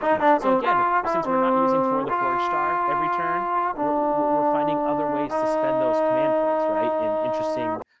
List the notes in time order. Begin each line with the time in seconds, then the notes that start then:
0.01 D#4
0.20 D4
0.42 C4
0.64 F4
1.04 E4
1.24 C4
2.09 F4
3.75 D4
5.29 D#4